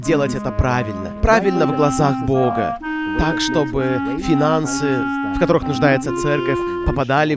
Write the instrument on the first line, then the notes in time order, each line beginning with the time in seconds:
clarinet
0.01 G#3
1.41 C4
2.32 A#3
2.80 D#4
3.74 C#4
4.19 C4
4.62 C#4
5.59 C4
6.04 F4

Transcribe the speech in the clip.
делать это правильно. Правильно в глазах Бога. Так, чтобы финансы, в которых нуждается церковь, попадали